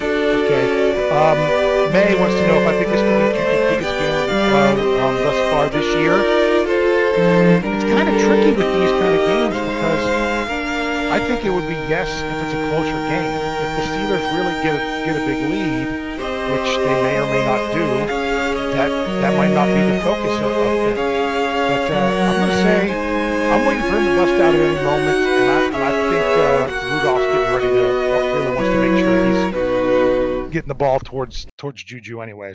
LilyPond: <<
  \new Staff \with { instrumentName = "violin" } { \time 4/4 \tempo 4 = 63 d''1 | g''8 f''8 dis''4 d''4 c''4 | ais'4 dis''4 f''2 | g''1~ |
g''4 dis''2 f''8 dis''8~ | dis''2 f''4 fis''4 | gis''2 fis''4 e''4 | fis''8 e''8 dis''4 cis''4 b'4 | }
  \new Staff \with { instrumentName = "violin" } { \time 4/4 a'4 b'4 c''4 b'8 c''8 | d''4 c''4 ais'4 a'4 | ais'8 a'8 g'4 c''4 ais'4~ | ais'1~ |
ais'4 c''2 cis''4~ | cis''4 c''4 cis''2 | c''4 cis''4. b'8 cis''4 | fis'4. b'4 ais'8 fis'4 | }
  \new Staff \with { instrumentName = "viola" } { \time 4/4 fis'4. g'8 a'2 | g'2 f'4. dis'8 | d'4 dis'2 d'4 | dis'1~ |
dis'4 g'4 gis'2 | ais'4 gis'2 ais'4 | dis'4 f'4 fis'4 gis'4 | fis'2 e'4 dis'4 | }
  \new Staff \with { instrumentName = "cello" } { \time 4/4 d'8 cis'8 b4 fis4 g8 a8 | b8 g8 c'4 d'8 dis'8 f'8 f8 | g4 c'8 ais8 gis4 ais4 | dis2. dis'4~ |
dis'4 c'4 gis4 cis'4 | fis4 gis4 cis'4 fis4 | gis4 cis'4 dis'4 cis'8 b8 | ais4 b4 fis4 b,4 | }
>>